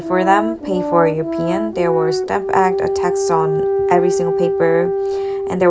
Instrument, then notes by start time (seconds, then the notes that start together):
horn
0.00 E4
0.61 D4
1.16 E4
1.71 F#4
2.31 G4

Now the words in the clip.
for them, pay for European. There were Stamp Act, a tax on every single paper, and there